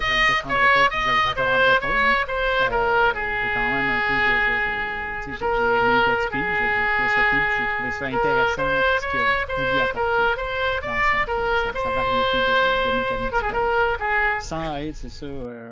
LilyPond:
\new Staff \with { instrumentName = "oboe" } { \time 4/4 \tempo 4 = 133 dis''4 cis''4 dis''4 c''4 | cis''4 c''4 ais'4 gis'4~ | gis'1 | ais'2 gis'2~ |
gis'2 ais'4 c''4 | cis''4 c''4 ais'4 c''4 | d''4 ais'4 c''2~ | c''4. ais'16 gis'16 ais'4 gis'4 | }